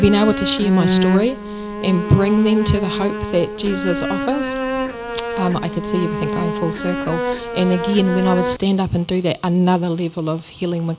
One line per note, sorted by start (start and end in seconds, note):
0.00 0.61 C#4
0.61 1.20 F#3
1.20 3.65 G#3
3.68 4.30 C#4
4.30 4.89 C4
4.89 5.50 A#3
5.54 6.76 G#3
6.77 7.07 C#4
7.07 7.36 B3
7.36 7.96 A#3
7.96 8.56 B3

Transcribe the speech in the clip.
being able to share my story and bring them to the hope that Jesus offers, um, I could see everything going full circle. And again, when I would stand up and do that, another level of healing would